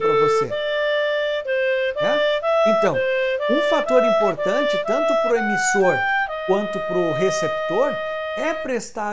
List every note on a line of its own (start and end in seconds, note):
0.00 0.47 A4
0.49 1.45 D5
1.45 1.93 C5
1.94 2.41 D5
2.41 2.90 E5
2.91 3.38 C5
3.38 3.85 D5
3.85 4.33 E5
4.37 4.84 D5
4.84 5.32 E5
5.34 5.81 F#5
5.81 6.27 G5
6.27 8.69 D#5